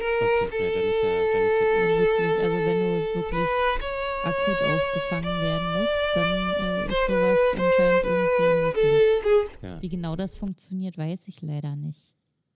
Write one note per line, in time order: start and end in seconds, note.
0.00 0.47 A#4
0.50 3.31 A4
3.31 3.78 B4
3.80 5.22 C#5
5.22 6.88 D5
6.89 7.08 C5
7.08 7.55 B4
7.57 8.03 C5
8.03 8.74 B4
8.74 9.21 A4
9.23 9.46 G#4